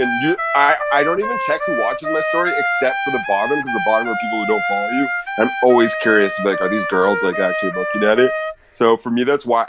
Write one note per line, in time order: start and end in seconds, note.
0.00 0.36 G5
0.36 0.77 E5
0.78 1.19 D5
1.21 1.59 C5
1.59 2.00 D5
2.03 2.44 D#5
2.44 2.83 F5
2.83 3.23 G5
3.23 3.64 G#5
3.66 4.04 G5
4.04 5.25 F5
5.25 5.66 G5
5.68 6.50 D#5
6.50 6.91 D5
6.91 7.32 A#4
7.32 7.72 D#5
7.72 8.13 D5
8.15 8.56 D#5